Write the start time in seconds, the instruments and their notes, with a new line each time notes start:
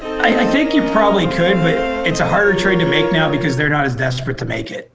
0.00 cello C4, viola D#4, violin A4 D#5
0.61 cello A#3, viola C#4, violin A#4
1.20 cello A3, viola C4, violin C5 F5
2.10 violin D#5
2.39 cello A#3, viola F4, violin A#4 C#5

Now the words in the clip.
I, I, think you probably could, but it's a harder trade to make now because they're not as desperate to make it.